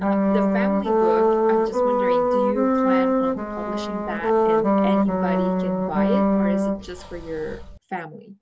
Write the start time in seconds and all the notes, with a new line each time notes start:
0.00 G3
0.83 A3
1.72 B3
2.54 C4
3.35 G#3
4.21 A3
4.62 G3
5.06 F#3
5.93 G3